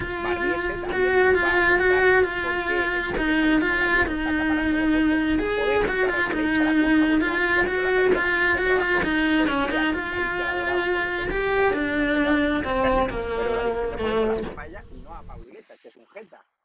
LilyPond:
\new Staff \with { instrumentName = "cello" } { \time 4/4 \tempo 4 = 133 f'2 fis'4 f'4 | fis'4 f'2 dis'4 | f'4 dis'2. | gis'4 fis'8 f'8 dis'2 |
f'4 fis'4 f'4 fis'8 f'8 | dis'4 cis'8 dis'8 f'2~ | f'4 g'4 d'2 | c'4 ais2 a4 | }